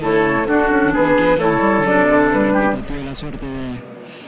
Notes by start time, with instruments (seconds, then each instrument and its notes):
0.00 bassoon A3, clarinet E4, oboe A4, flute C#5
0.46 clarinet D4, bassoon D4, oboe F#4, flute A4
0.69 bassoon C#4
0.92 bassoon B3, oboe G#4, flute B4
1.38 bassoon A3, clarinet E4, oboe A4, flute C#5
1.60 bassoon G3
1.83 bassoon F#3, clarinet D4, flute D5
2.09 bassoon D3
2.31 bassoon G3, flute B4
2.52 oboe G4